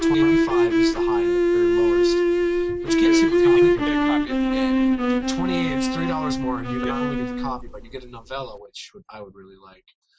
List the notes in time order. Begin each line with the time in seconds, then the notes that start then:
0.00 E4
0.49 F4
0.70 E4
0.95 F4
2.87 E4
3.30 F4
3.78 D4
4.28 C4
4.98 B3
5.21 C4
6.63 B3